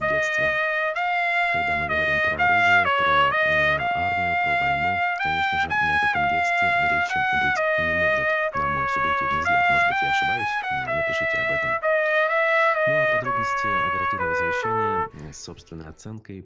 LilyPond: \new Staff \with { instrumentName = "trumpet" } { \time 4/4 \tempo 4 = 127 dis''2 f''2 | dis''4 f''4 cis''4 dis''4 | f''2. g''4 | gis''4 f''2 fis''4 |
dis''2 cis''2 | f''4 g''4 gis''8 fis''8 e''4~ | e''4 dis''4 e''4 dis''4 | cis''2 b'4 a'4 | }